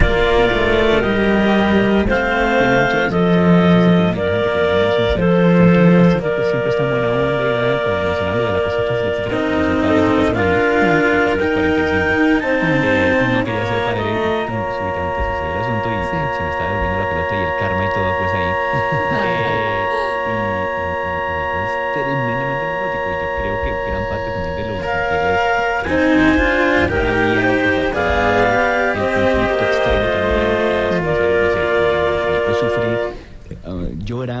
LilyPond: <<
  \new Staff \with { instrumentName = "clarinet" } { \time 4/4 \tempo 4 = 58 d''4 dis''4 f''4 dis''4 | d''4 c''4 d''2~ | d''4 dis''4 f''4 g''4 | a''4 ais''2.~ |
ais''1~ | ais''1 | f''4 gis''4 g''4 f''4 | dis''2 d''2 | }
  \new Staff \with { instrumentName = "clarinet" } { \time 4/4 ais'2 c''4 a'4 | ais'4 a'4 ais'2~ | ais'4. a'8 ais'2 | c''4 cis''8 dis''8 cis''2~ |
cis''1~ | cis''1~ | cis''4 c''4 ais'8 c''8 d''4 | c''2 ais'2 | }
  \new Staff \with { instrumentName = "cello" } { \time 4/4 f'4 g'4 c'4 f'4~ | f'1~ | f'4 dis'4 f'4 dis'4~ | dis'4 f'2.~ |
f'1~ | f'1 | ais'4 dis'8 f'8 g'4 gis'8 g'8~ | g'4 f'2. | }
  \new Staff \with { instrumentName = "cello" } { \time 4/4 ais8 a8 g4 a4 f4 | ais4 f4 ais2~ | ais4 c'4 d'4 dis'4 | c'4 ais8 a8 ais2~ |
ais1~ | ais1~ | ais4 c'8 d'8 dis'4 b4 | c'8 ais8 a4 ais2 | }
>>